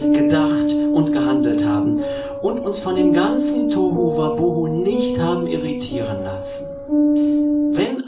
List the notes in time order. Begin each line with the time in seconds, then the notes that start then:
0.00 D4
1.95 C#4
2.95 D4
3.94 A#3
4.90 B3
5.90 C#4
6.88 D4